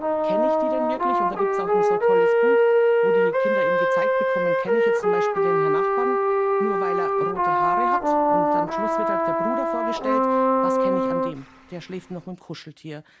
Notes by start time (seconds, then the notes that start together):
0.00 D#4
0.99 F4
1.36 G4
1.67 G#4
2.01 A#4
3.32 C5
4.66 A#4
5.02 G#4
5.35 G4
7.35 F4
8.02 D4
8.67 E4
10.00 C4